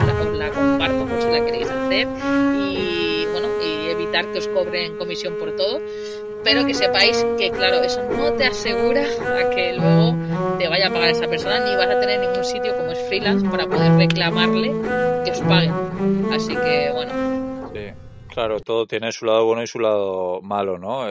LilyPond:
\new Staff \with { instrumentName = "double bass" } { \time 4/4 \tempo 4 = 109 gis4 cis'8 c'8 ais4 c'4 | cis'4 gis2.~ | gis2.~ gis8. cis'16~ | cis'16 b8 ais4 b4 ais8 gis8 ais16~ |
ais8. b4 e4 fis4 ais16~ | ais8. b2.~ b16 | g8 fis8 e4 a4 b4 | e8 fis8 g8 a8 b4 c'4 | }